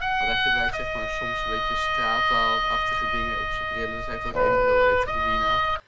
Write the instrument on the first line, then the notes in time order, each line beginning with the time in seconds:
oboe
0.00 F#5
0.72 D#5
4.34 B4
5.06 D#5